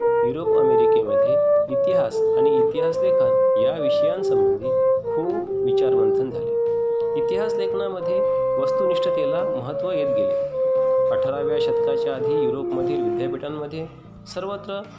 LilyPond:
\new Staff \with { instrumentName = "horn" } { \time 4/4 \tempo 4 = 143 ais'4 a'4. cis''8 d''4 | cis''4 a'4. b'8 c''4~ | c''4 d''4 g'4 c''4 | ais'8 f'8 g'2 ais'4~ |
ais'2. c''4~ | c''2. cis''4~ | cis''4 c''2 ais'4~ | ais'4 a'4 f'2 | }